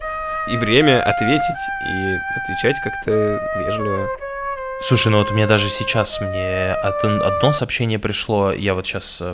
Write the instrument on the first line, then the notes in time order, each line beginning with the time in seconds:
flute
0.00 D#5
0.79 F5
1.54 G5
3.06 D#5
3.78 C#5
3.97 C5
4.19 C#5
4.56 C5
6.09 D#5
6.84 D5